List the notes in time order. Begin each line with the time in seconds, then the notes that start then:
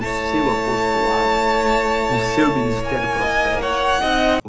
0.00 A3 E4 C#5 A5
2.81 A#3 G#5
3.20 D#5
3.61 C#5 F#5
4.00 C4 D#4 D#5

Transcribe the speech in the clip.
o seu apostolado, com o seu ministério profético, com